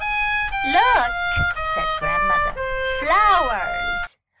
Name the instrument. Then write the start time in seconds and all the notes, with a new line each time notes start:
oboe
0.00 G#5
0.51 G5
1.02 F5
1.55 D#5
2.00 D5
2.55 C5
3.05 D#5
3.56 F5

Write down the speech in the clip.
Look, said grandmother. Flowers.